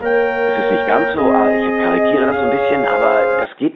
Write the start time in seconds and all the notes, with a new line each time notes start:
0.00 A#3 A#4 C#5 G5
1.16 C4 G#4 D#5
2.31 C#4 C#5 F5
2.87 C5